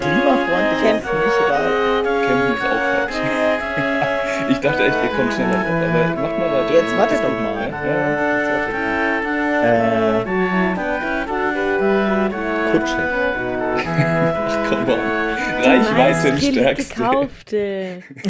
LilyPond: <<
  \new Staff \with { instrumentName = "clarinet" } { \time 4/4 \tempo 4 = 117 cis''4 dis''4 fis''2 | f''4 fis''4 dis''4 e''4~ | e''4 fis''4 gis''2 | e''2~ e''8. g''16 fis''4~ |
fis''4 g''4 fis''4 e''4 | a''4 g''4 fis''4 e''4 | fis''2. e''4~ | e''4 fis''2 e''4 | }
  \new Staff \with { instrumentName = "oboe" } { \time 4/4 gis'2 cis''4 dis''4 | cis''2 gis'2~ | gis'4 b'4. a'8 b'4 | cis''2. a'4~ |
a'1 | cis''4 b'4 a'8 b'4. | cis''4 b'4. a'8 gis'4 | b'4 cis''4 b'8 a'8 gis'4 | }
  \new Staff \with { instrumentName = "horn" } { \time 4/4 f'4 dis'4 ais'4 gis'4~ | gis'4 cis'4 dis'4 cis'4~ | cis'4 dis'4 e'2~ | e'2. d'4~ |
d'4 e'4 d'4 cis'4 | fis'8 e'8 d'8 e'8 fis'8 g'4 fis'8 | e'4. cis'8 dis'4 b4 | e'2 dis'4 b4 | }
  \new Staff \with { instrumentName = "cello" } { \time 4/4 cis'4 c'4 ais4 c'4 | cis'4 ais4 c'4 cis'4~ | cis'4 b8 a8 gis8 fis8 e4 | a2. d4 |
d'4 cis'4 d'4 a4 | fis4 b8 cis'8 d'4 g4 | a4 b4 b,4 e4 | gis4 a4 b4 e4 | }
>>